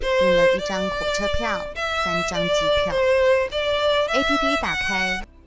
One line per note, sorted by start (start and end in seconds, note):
0.02 0.58 C5
0.58 1.74 D5
1.75 2.33 E5
2.34 2.90 D5
2.90 3.48 C5
3.51 4.08 D5
4.08 4.63 E5
4.63 5.21 F#5